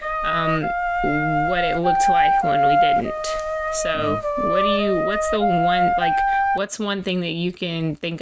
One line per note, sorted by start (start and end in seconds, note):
0.00 0.60 D#5
0.61 1.81 F5
1.83 2.42 G5
2.42 3.02 F5
3.02 4.22 D#5
4.22 4.78 D5
4.78 5.38 D#5
5.39 5.99 F5
5.99 6.58 G5